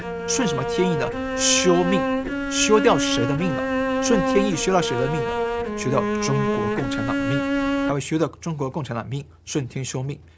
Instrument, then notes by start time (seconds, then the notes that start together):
cello
0.00 A#3
1.12 C4
2.27 C#4
3.39 C4
4.52 A#3
5.64 G#3
6.80 C#4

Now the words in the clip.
顺什么天意呢？修命，修掉谁的命呢？顺天意修掉谁的命呢？学掉中国共产党的命，他会学掉中国共产党的命，顺天修命。